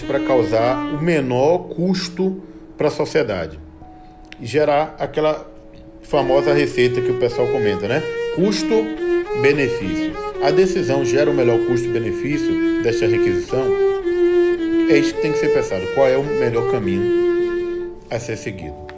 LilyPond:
\new Staff \with { instrumentName = "viola" } { \time 4/4 \tempo 4 = 107 dis'4 d'4 dis'2~ | dis'1~ | dis'2. f'4 | fis'4 gis'4 ais'4 dis'4 |
f'8 gis'8 ais'8 dis'8 gis'8 fis'8 f'4~ | f'2 e'4 f'4 | g'4 f'4 e'4 a'4 | ais'4 a'8 g'8 f'2 | }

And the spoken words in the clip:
para causar o menor custo para a sociedade e gerar aquela famosa receita que o pessoal comenta, né? Custo-benefício. A decisão gera o melhor custo-benefício desta requisição? É isso que tem que ser pensado. Qual é o melhor caminho a ser seguido?